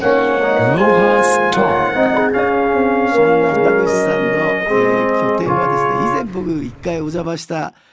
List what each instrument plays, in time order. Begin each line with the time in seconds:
0.00 tuba A#3, trombone C#4, horn C#5, trumpet F#5
0.40 trombone D#4
0.77 tuba G#3, trombone F4, horn C5, trumpet G#5
1.52 tuba A#3, horn C#5, trumpet F#5
1.94 tuba C4, trombone D#4, horn D#5
2.15 horn G#4
2.31 trombone C#4, tuba C#4, trumpet F5
2.73 tuba C4
3.11 tuba A#3, horn A#4
3.51 tuba G#3
3.85 tuba F#3, trumpet D#5
4.64 tuba G#3, trombone C4, horn G#4
5.45 tuba C#3, trombone F4, trumpet C#5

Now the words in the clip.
Talk そんな野口さんの、えー拠点はですね以前僕一回お邪魔した